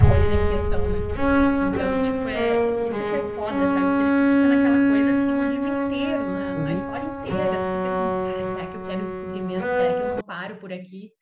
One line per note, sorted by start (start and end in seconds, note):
0.01 1.15 G#3
1.15 1.74 C#4
1.76 2.34 C4
2.34 2.91 A#3
2.91 3.48 G#3
3.48 7.27 C#4
7.29 9.60 F#3
9.60 10.18 B3